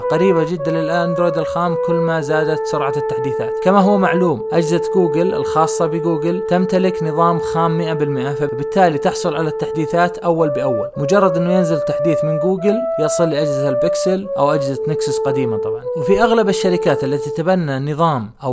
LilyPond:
\new Staff \with { instrumentName = "horn" } { \time 4/4 \tempo 4 = 110 b'4 cis''2 b'4 | a'2. b'4 | a'1~ | a'1~ |
a'2. d''4 | cis''4 d''2 e''4~ | e''8 d''4. cis''4 a'4~ | a'4 b'4 a'2 | }